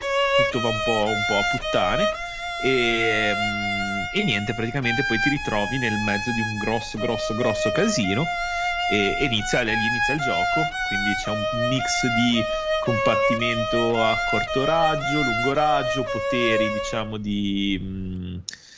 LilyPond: \new Staff \with { instrumentName = "violin" } { \time 4/4 \tempo 4 = 112 cis''4 dis''4 f''4 dis''4 | f''1~ | f''4 g''4 gis''2~ | gis''4 dis''2 f''4~ |
f''4. fis''8 gis''4 f''4 | fis''4 dis''4 f''4 dis''4 | cis''4 dis''4 f''4 dis''4 | f''4 dis''4 cis''2 | }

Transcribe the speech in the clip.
tutto va un po', un po' a puttane. E, mh, e niente, praticamente poi ti ritrovi nel mezzo di un grosso, grosso, grosso casino e e inizia, inizia il gioco, quindi c'è un mix di combattimento a corto raggio, lungo raggio, poteri diciamo di... mh,